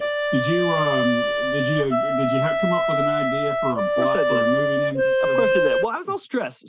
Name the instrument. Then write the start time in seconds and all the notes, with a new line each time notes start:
clarinet
0.00 D5
1.90 E5
3.75 D5
4.94 C5